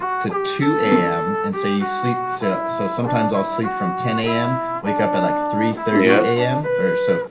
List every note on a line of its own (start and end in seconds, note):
0.00 0.29 F#4
0.31 0.61 G4
0.61 1.52 A4
1.52 1.80 G4
1.80 2.41 F#4
2.41 3.01 E4
3.06 3.34 D4
3.34 3.63 E4
3.63 4.23 F#4
4.25 4.84 E4
4.84 5.75 D4
5.75 6.06 E4
6.08 6.37 F#4
6.37 6.63 D4
6.63 7.24 B4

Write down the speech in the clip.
to 2 a.m. and say you sleep so, so sometimes I'll sleep from 10 a.m. wake up at like 3:30 Yeah. a.m. or so